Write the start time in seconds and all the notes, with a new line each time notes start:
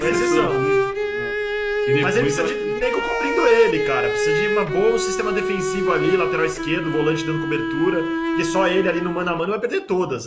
0.01 F4
0.48 G4
0.94 G#4
2.81 A#4
3.72 G#4
4.67 F#4
6.56 E4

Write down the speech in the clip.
Foi exceção. É. Mas ele precisa de nego cobrindo ele, cara. Precisa de um bom sistema defensivo ali, lateral esquerdo, volante dando cobertura. Porque só ele ali no mano a mano vai perder todas.